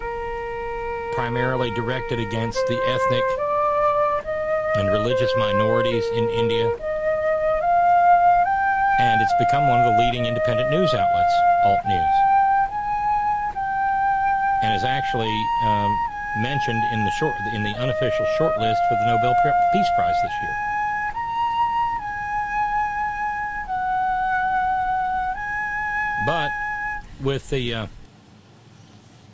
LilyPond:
\new Staff \with { instrumentName = "flute" } { \time 4/4 \tempo 4 = 71 ais'2. c''4 | d''4 dis''4 c''4 ais'4 | dis''4 f''4 g''4 f''4 | dis''4 f''4 g''4 gis''4 |
g''2 ais''4 gis''4~ | gis''4 dis''4 f''2 | gis''4 ais''4 gis''2 | fis''2 gis''2 | }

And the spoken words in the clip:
primarily directed against the ethnic and religious minorities in India. And it's become one of the leading independent news outlets, Alt News. And is actually um, mentioned in the short in the unofficial short list for the Nobel Peace Prize this year. But with the uh,